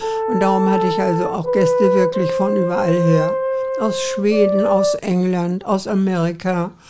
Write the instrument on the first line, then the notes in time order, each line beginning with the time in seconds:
horn
0.00 A4
1.44 B4
2.12 C5
4.30 D5